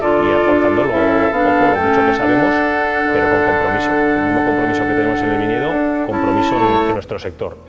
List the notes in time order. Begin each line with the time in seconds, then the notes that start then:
0.00 D3 F4 A4 D5
0.44 D4
0.88 C#4 E4 E5
1.30 B3 D4 F5
1.74 A3 C#4 G5
2.17 D4 F#5
3.05 D3
5.67 D4
6.09 C#4 E4 A5
6.49 A3 C#5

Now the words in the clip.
y aportando lo poco, lo mucho que sabemos, pero con compromiso. El mismo compromiso que tenemos en el viñedo, compromiso en, nuestro sector.